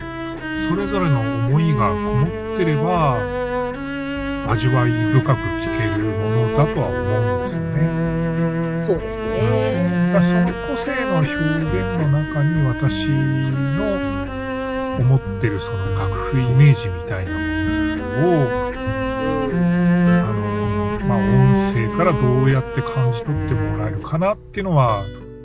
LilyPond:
\new Staff \with { instrumentName = "cello" } { \time 4/4 \tempo 4 = 80 e'8 dis'8 cis'4 gis4 a4 | b4 cis'4 dis'4 e'4 | a4 b4 e2 | a4 f4 ais8 c'8 d'8 ais8 |
dis'2 cis'4 c'4 | ais2. dis'4 | b4 c'4 f4 gis4 | g4 gis4 ais4 dis4 | }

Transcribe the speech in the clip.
それぞれの思いがこもってれば、味わい深く聞けるものだとは思うんですよね。そうですね。うん、だその個性の表現の中に私の思ってるその楽譜イメージみたいなものを、うん、あの、まあ、音声からどうやって感じ取ってもらえるかなっていうのは、